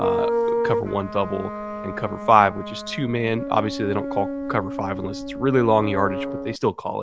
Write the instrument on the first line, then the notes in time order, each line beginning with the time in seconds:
bassoon
0.00 A#3
0.84 G#3
3.31 C#4
5.78 C#3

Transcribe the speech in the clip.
uh, cover one double, and cover five, which is two man. Obviously, they don't call cover five unless it's really long yardage, but they still call